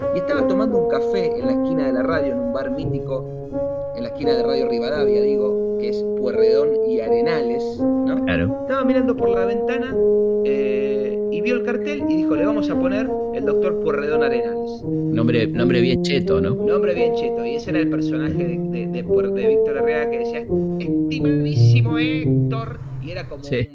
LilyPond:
\new Staff \with { instrumentName = "tuba" } { \time 4/4 \tempo 4 = 85 cis'8 c'8 ais4 c'4 cis'4 | cis4 cis'4 ais4 gis4~ | gis4 a4 ais4 c'4 | cis'8 c'8 ais4 gis2~ |
gis4 dis'8 d'8 c'8 ais8 gis4 | ais4 dis4 f4 g8 gis8 | ais4 dis4 f4 g8 a8 | ais4 f8 dis8 d8 ais,8 dis8 c8 | }